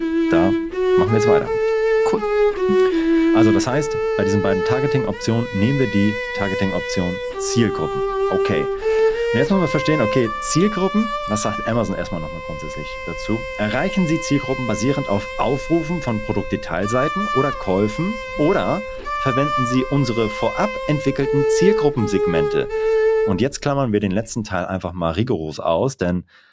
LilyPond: \new Staff \with { instrumentName = "viola" } { \time 4/4 \tempo 4 = 82 e'4 fis'8 gis'8 a'4 gis'8 fis'8 | e'4 a'2 b'4~ | b'2 g'2 | a'8 ais'8 c''4 d''2 |
c''1~ | c''2. d''4 | c''2 d''4 c''4~ | c''4 a'4 gis'4 a'4 | }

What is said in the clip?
da machen wir jetzt weiter mit. Cool. Also das heißt, bei diesen beiden Targeting-Optionen nehmen wir die Targeting-Option Zielgruppen. Okay. Und jetzt muss man verstehen, okay, Zielgruppen, was sagt Amazon erstmal nochmal grundsätzlich dazu? Erreichen Sie Zielgruppen basierend auf Aufrufen von Produktdetailseiten oder Käufen oder verwenden Sie unsere vorab entwickelten Zielgruppensegmente? Und jetzt klammern wir den letzten Teil einfach mal rigoros aus, denn